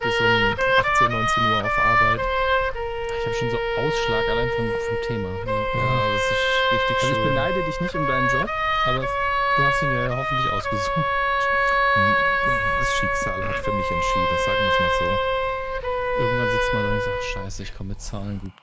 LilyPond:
\new Staff \with { instrumentName = "oboe" } { \time 4/4 \tempo 4 = 110 ais'4 c''8 d''8 dis''4 d''4 | c''4 ais'2.~ | ais'2 c''2~ | c''2~ c''8 cis''4 dis''8~ |
dis''8 cis''2 dis''4 cis''8~ | cis''1~ | cis''4 c''2.~ | c''4 b'2. | }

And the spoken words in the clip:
bis um 18, 19 Uhr auf Arbeit. Ich habe schon so Ausschlag allein vom, vom Thema. Also, Ja, äh, das ist richtig also schön. ich beneide dich nicht um deinen Job, aber du hast ihn ja hoffentlich ausgesucht. Das Schicksal hat für mich entschieden, sagen wir es mal so. Irgendwann sitzt man da und sagt, scheiße, ich komme mit Zahlen gut